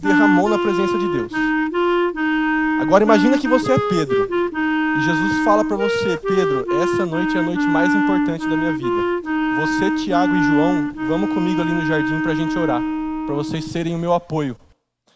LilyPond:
\new Staff \with { instrumentName = "clarinet" } { \time 4/4 \tempo 4 = 140 d'4 f'2 dis'4 | f'4 dis'2 d'4 | dis'8 gis'4 g'8 f'8 dis'4.~ | dis'4. ais'4 g'4 f'8~ |
f'8 dis'4 d'2 dis'8~ | dis'8 f'4 dis'2 d'8~ | d'4. dis'2~ dis'8~ | dis'1 | }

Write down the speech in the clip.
derramou na presença de Deus. Agora imagina que você é Pedro. E Jesus fala para você, Pedro, essa noite é a noite mais importante da minha vida. Você, Tiago e João, vamos comigo ali no jardim para a gente orar, para vocês serem o meu apoio.